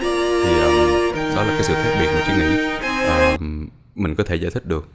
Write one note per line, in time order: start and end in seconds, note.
0.00 1.14 A#3
0.00 1.12 F4
0.00 1.11 D5
0.00 1.12 A#5
1.11 2.25 D#3
1.11 3.36 D#4
1.11 2.79 A#4
1.11 2.81 G5
2.25 2.81 D#4
2.81 3.36 C4
2.81 3.36 C5
2.81 3.36 G#5